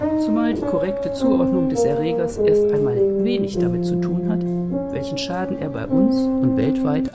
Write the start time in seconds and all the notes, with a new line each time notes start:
0.00 D#4
0.60 C#4
1.19 C4
1.74 A#3
2.36 G#3
2.94 G3
3.55 F3
4.71 C#4
5.90 C4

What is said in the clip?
zumal die korrekte Zuordnung des Erregers erst einmal wenig damit zu tun hat, welchen Schaden er bei uns und weltweit